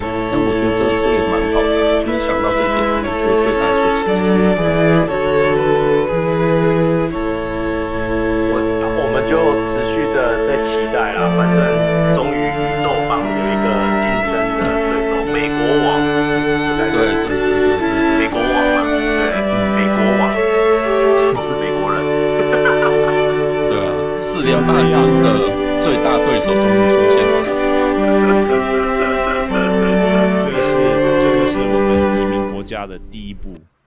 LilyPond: <<
  \new Staff \with { instrumentName = "violin" } { \time 4/4 \tempo 4 = 59 cis''4. d''8 e''4 cis''4 | d''4 cis''8 b'4. cis''4~ | cis''2. d''4 | f''4 e''2 fis''4~ |
fis''4 a''4 g''8 fis''8 e''4~ | e''4 d''2. | g'4 d''2. | e''4 d''4 c''4 b'4 | }
  \new Staff \with { instrumentName = "violin" } { \time 4/4 a'2 b'4 a'4~ | a'8 gis'8 a'4 gis'4 a'4~ | a'1~ | a'4 ais'4 a'2~ |
a'2 d''2 | cis''4 a'2. | g'4. a'8 b'4 g'4~ | g'4 a'4 g'8 fis'8 g'4 | }
  \new Staff \with { instrumentName = "viola" } { \time 4/4 e'1 | d'8 e'8 fis'4 e'2~ | e'2. a4 | d'2 cis'4 d'4~ |
d'8 e'8 fis'8 e'8 d'4 b'4 | a'8 g'8 fis'2. | b8 c'8 d'4 g'4 d'4 | c'4. a8 d'2 | }
  \new Staff \with { instrumentName = "cello" } { \time 4/4 a,4 a4. gis8 a8 cis'8 | fis8 e8 d4 e4 a,4~ | a,2 a4 f8 e8 | d4 g4 a4 d4~ |
d4 d'8 cis'8 b8 a8 g4 | a4 d2. | e4 b4 g8 a8 b8 g8 | c'4 fis4 d4 g4 | }
>>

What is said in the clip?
哎，我觉得这个、这个也蛮好的、啊，就是想到这一点呢，我就觉得对他来说其实也是很不错。嗯，我我们就持续的在期待啦，反正终于宇宙帮有一个竞争的对手，嗯、美国王，嗯，不太对，对对对对对对，美国王嘛，对，嗯、美国王都是美国人，对啊， 四连霸之路的最大对手终于出现了啦。这个是这个是我们移民国家的第一步，